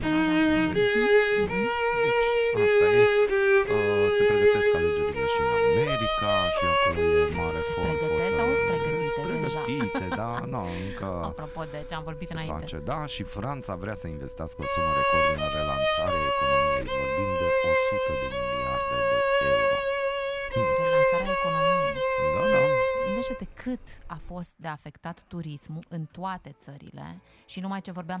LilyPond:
\new Staff \with { instrumentName = "violin" } { \time 4/4 \tempo 4 = 82 dis'4 gis'4 ais'4. gis'8~ | gis'8 g'8 gis'2 ais'4 | dis''4 cis''8 gis'8 ais'2~ | ais'2 b'2~ |
b'1 | cis''4 dis''4 cis''4 c''4~ | c''4 cis''2. | c''4 cis''4 c''2 | }